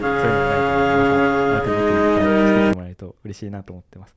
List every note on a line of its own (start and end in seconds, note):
0.00 1.66 C#3
0.00 1.64 C#4
0.00 2.18 G#4
0.00 1.65 F5
1.65 2.20 G#3
1.65 2.73 D#4
1.65 2.73 D#5
2.20 2.73 G3
2.20 2.73 A#4